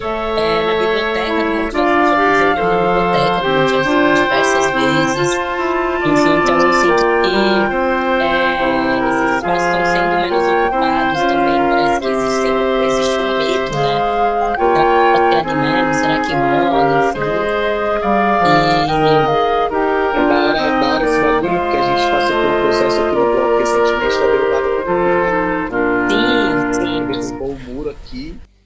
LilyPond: <<
  \new Staff \with { instrumentName = "flute" } { \time 4/4 \tempo 4 = 70 e''2 f''2 | g''2 a''2 | g''2. f''4 | g''4 f''4 e''2 |
f''4 g''4 gis''4 f''4 | dis''4 f''4 g''8 f''8 g''4~ | g''4 f''4 dis''4 d''4 | c''2 ais'2 | }
  \new Staff \with { instrumentName = "oboe" } { \time 4/4 cis''2 d''4 c''4~ | c''2. d''4~ | d''8 ais'8 c''4. ais'8 gis'4 | cis''8 c''4 ais'8 c''2~ |
c''4 cis''4 gis'4. ais'8 | c''4 d''4 dis''4 ais'4 | dis''8 d''8 c''2 ais'4~ | ais'4 a'4 f'2 | }
  \new Staff \with { instrumentName = "clarinet" } { \time 4/4 a'4. e'8 f'8 g'8 a'4 | g'8 f'8 g'8 e'8 f'2~ | f'2 e'4 f'4~ | f'8 e'8 f'4 g'2 |
gis'4 f'4 dis'4 f'8 g'8 | gis'2 ais'8 gis'8 g'8 f'8 | dis'4 f'2. | g'4 f'8 dis'8 d'2 | }
  \new Staff \with { instrumentName = "bassoon" } { \time 4/4 a2 d'4 f4 | c'8 d'8 e'8 c'8 f'8 e'8 d'8 c'8 | ais8 g8 c'4 c4 f4 | ais8 c'8 cis'4 c'2 |
gis4 ais4 c'4 cis'4 | gis4 g8 f8 dis4 dis'8 d'8 | c'8 ais8 gis4 a4 ais4 | dis4 f4 ais,2 | }
>>